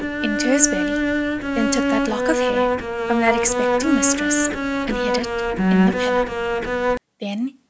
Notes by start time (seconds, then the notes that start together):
0.00 D4
1.41 C#4
2.09 B3
2.80 A#3
3.47 B3
3.82 C#4
4.16 D4
4.53 C#4
4.90 B3
5.21 A#3
5.58 F#3
5.92 B3
6.27 A#3
6.64 B3